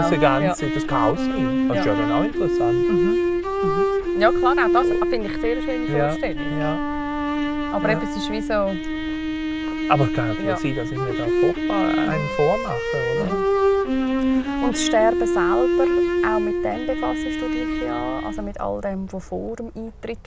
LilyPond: \new Staff \with { instrumentName = "viola" } { \time 4/4 \tempo 4 = 104 d'4 dis'8 d'8 c'4 d'4 | f'2 g'4 f'4~ | f'4 dis'2 d'4~ | d'2. dis'4~ |
dis'2. g'16 dis'16 f'8 | dis'4 c''4 ais'4 g'4 | c'4 cis'8 dis'8 f'2~ | f'4 dis'2. | }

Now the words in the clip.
große Ganze, Ja. das kann auch sein. Das ist Ja. dann auch interessant. Ja klar, auch das finde ich sehr eine schöne Vorstellung. Aber eben, es ist wie so... Aber es kann natürlich sein, dass ich mir da furchtbar einen vormache, oder? Mhm. Und das Sterben selber, auch mit dem befasst du dich ja, also mit all dem, was vor dem Eintritt